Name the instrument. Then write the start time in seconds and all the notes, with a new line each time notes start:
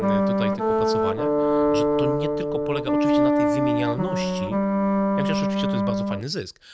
bassoon
0.00 G3
0.57 A3
1.16 D3
2.84 D4
3.96 F#3
4.49 G3